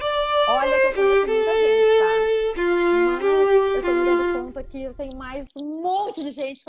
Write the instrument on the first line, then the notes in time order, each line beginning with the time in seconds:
violin
0.00 D5
0.61 C5
0.95 G4
1.27 A4
2.56 F4
3.20 G4
3.83 F4